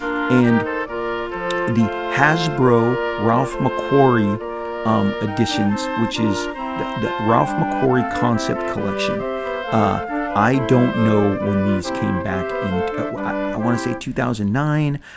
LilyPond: <<
  \new Staff \with { instrumentName = "flute" } { \time 4/4 \tempo 4 = 137 ais'4. c''8 d''4 c''4 | f''2 d''2 | c''2 d''2 | g''4 a''4 ais''2 |
a''4 g''4 f''4 e''4 | d''4 e''4 f''2 | e''4 d''2 c''4 | e''4 f''8 e''8 d''4 c''4 | }
  \new Staff \with { instrumentName = "oboe" } { \time 4/4 f'4 g'8 a'8 ais'4 a'4 | c''2 ais'2 | c''2 ais'2~ | ais'4 c''4 ais'4 c''4~ |
c''4. b'8 a'4 g'8 a'8 | b'4 c''2 a'8 b'8 | c''2 b'4 g'4 | c''2 b'4 g'4 | }
  \new Staff \with { instrumentName = "clarinet" } { \time 4/4 d'4 dis'4 f'2~ | f'1~ | f'1 | dis'2 f'4 c'4 |
f'8 e'8 d'4 c'8 d'8 e'8 f'8 | g'2 a'4 d'4 | e'4 a'4 g'8 f'8 e'4 | g'4 a'4 d'4 e'4 | }
  \new Staff \with { instrumentName = "bassoon" } { \time 4/4 ais4 dis4 ais,4 f4 | a2 ais2 | a2 ais2 | dis'8 d'8 c'4 d'4 e'4 |
f'4 g4 a8 b8 c'4 | g4 c'8 b8 a4 d'4 | a8 g8 f4 g4 c4 | c'8 b8 a8 d'8 g4 c4 | }
>>